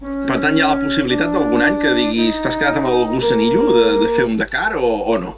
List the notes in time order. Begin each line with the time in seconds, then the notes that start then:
0.00 C#4
1.08 D4
2.15 D#4
3.20 A#3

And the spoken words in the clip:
per tant, hi ha la possibilitat d'algun any que diguis t'has quedat amb el gossanillo de, de fer un Dakar o, o no?